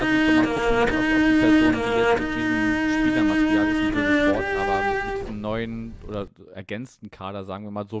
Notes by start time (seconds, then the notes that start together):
0.00 D#4
0.44 A#3
0.89 D#4
1.73 A#3
2.18 D#4
3.93 D4
4.34 G4